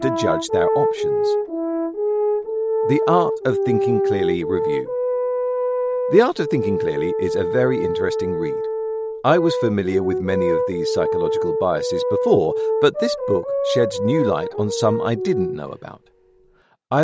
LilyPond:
\new Staff \with { instrumentName = "horn" } { \time 4/4 \tempo 4 = 123 e'4 a'4 gis'4 e'4 | gis'4 a'2 g'4~ | g'4 a'4 b'2~ | b'4 a'2.~ |
a'2. b'4 | fis'4 b'4 a'2 | b'4. a'4 d''8 b'8 cis''8~ | cis''8 b'4 ais'16 gis'16 ais'4 fis'4 | }